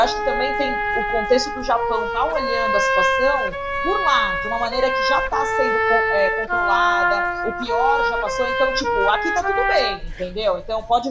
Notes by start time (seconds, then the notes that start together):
0.00 G#4
1.75 A#4
2.34 C5
3.51 C#5
4.70 C5
5.32 A4
6.48 F4
7.67 A#4
8.25 C5
8.83 A#4
9.11 G#4
9.41 G4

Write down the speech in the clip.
acho que também tem o contexto do Japão tá olhando a situação por lá, de uma maneira que já tá sendo é, controlada, o pior já passou, então, tipo, aqui tá tudo bem, entendeu? Então pode